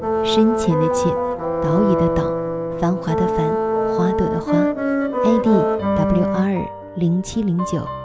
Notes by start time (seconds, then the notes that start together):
0.00 A3
0.68 B3
1.37 E3
3.07 A3
4.45 D4
4.75 C#4
5.11 B3
5.43 A3
5.80 G3